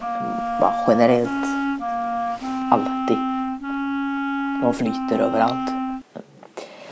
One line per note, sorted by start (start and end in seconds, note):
0.00 1.19 A#3
1.22 1.78 C#4
1.78 2.38 A#3
2.39 3.59 C4
3.59 4.79 C#4
4.81 6.01 C4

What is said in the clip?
mm, bara generellt alltid. De flyter överallt.